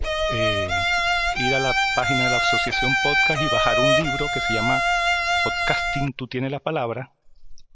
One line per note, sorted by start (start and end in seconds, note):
0.03 0.68 D#5
0.68 1.35 F5
1.35 2.02 G5
2.02 2.69 F5
2.71 3.35 G5
3.35 4.02 D#5
4.04 6.06 F5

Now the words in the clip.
eh, ir a la página de la Asociación Podcast y bajar un libro que se llama Podcasting, tú tienes la palabra.